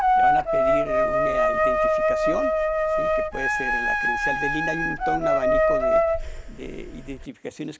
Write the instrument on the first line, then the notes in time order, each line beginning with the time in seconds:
flute
0.00 F#5
0.45 E5
0.85 D#5
3.31 G#5
4.98 F#5
5.20 E5
5.40 D#5
5.80 E5